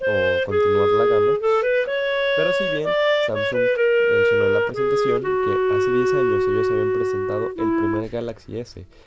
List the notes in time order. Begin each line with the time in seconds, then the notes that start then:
0.00 C5
0.49 G#4
1.40 A4
1.62 B4
1.86 C#5
2.83 D5
3.32 C#5
3.53 B4
3.76 A#4
4.73 G#4
5.21 F#4
7.55 E4